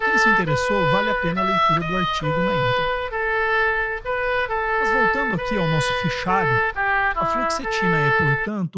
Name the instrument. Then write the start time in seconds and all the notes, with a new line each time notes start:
oboe
0.00 A4
0.46 B4
1.35 E5
1.80 D#5
2.22 B4
3.11 A4
4.04 B4
4.48 A4
5.37 B4
6.28 A4
6.75 G4
7.14 E4
7.63 A4